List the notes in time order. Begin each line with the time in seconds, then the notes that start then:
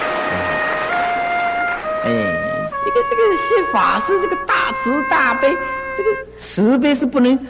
0.00 D#5
0.88 F5
1.82 D#5
2.71 C#5
4.49 C5